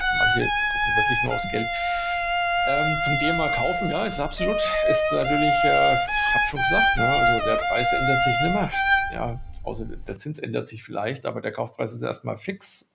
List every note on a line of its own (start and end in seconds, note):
0.00 0.40 F#5
0.40 1.27 G#5
1.29 4.34 F5
4.37 5.24 D#5
5.24 6.07 F5
6.07 6.51 G#5
6.55 6.97 G5
6.97 7.39 F5
7.39 7.61 D#5
7.61 8.70 F5
8.71 9.14 G5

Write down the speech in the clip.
Manche gucken wirklich nur aufs Geld. Ähm, zum Thema Kaufen, ja, ist absolut, ist natürlich, äh, habe schon gesagt, ne, also der Preis ändert sich nimmer. Ja, außer der Zins ändert sich vielleicht, aber der Kaufpreis ist erstmal fix.